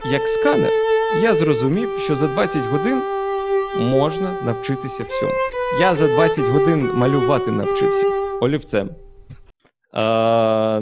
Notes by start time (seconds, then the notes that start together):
0.00 A4
1.74 G4
5.09 C5
5.52 B4
5.96 A4
6.37 G4
6.81 F#4
7.62 G4